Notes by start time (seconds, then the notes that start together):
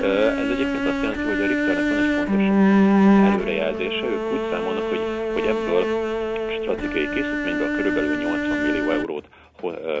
0.00 C#4
1.15 D4
2.27 G3
3.39 A3
6.79 D4